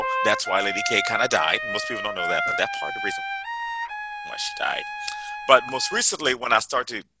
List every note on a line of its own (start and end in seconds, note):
0.00 0.43 C5
0.45 1.30 F5
1.30 2.16 D#5
2.17 2.59 F5
2.59 3.44 G5
3.44 3.87 A#5
3.88 6.04 G#5